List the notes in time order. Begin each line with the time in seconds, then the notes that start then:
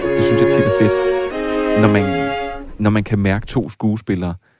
0.00 C#3 F4 G#4 C#5
0.66 A#3 F#4 A#4
1.30 C4 D#4 G#4 D#5
1.96 C#4 F5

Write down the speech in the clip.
det synes jeg tit er fedt, når man, når man kan mærke to skuespillere,